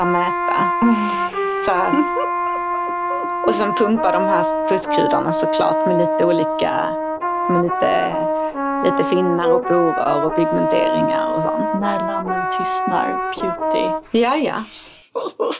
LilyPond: \new Staff \with { instrumentName = "trombone" } { \time 4/4 \tempo 4 = 137 f'2. g'4 | f'1~ | f'4 dis'2 d'4 | dis'1~ |
dis'8 f'4 fis'4 dis'4 cis'8~ | cis'4. b8 fis'4 e'8 dis'8~ | dis'2. e'4 | fis'2~ fis'8 e'8 dis'4 | }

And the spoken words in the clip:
här, mäta. Så här. Och sen pumpa de här fuskhudarna såklart med lite olika, med lite, lite finnar och porer och pigmenteringar och sånt. När lammen tystnar, beauty. Ja, ja.